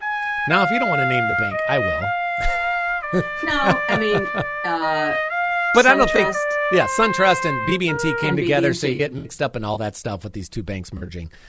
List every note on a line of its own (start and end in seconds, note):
0.00 0.49 G#5
0.49 1.50 F5
1.50 2.01 D#5
2.01 3.01 F5
3.01 4.79 D5
4.80 5.29 D#5
5.29 5.80 F5
5.86 6.33 D#5
6.33 6.79 D5
6.79 7.81 C5
7.87 8.38 A#4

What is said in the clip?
Now, if you don't want to name the bank, I will. No, I mean, uh, But I don't think, yeah, SunTrust and BB&T came And together, so you BB&T. get mixed up in all that stuff with these two banks merging.